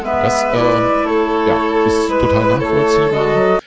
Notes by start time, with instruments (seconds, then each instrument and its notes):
0.00 bassoon G#3, clarinet B3, violin B4, flute E5
0.54 clarinet E4, flute D5
1.03 bassoon A3, violin A4, flute C#5
2.07 bassoon G#3, violin B4, flute B4
2.59 bassoon A3, violin A4, flute C#5
3.10 bassoon G#3, clarinet F#4, flute D#5
3.34 bassoon F#3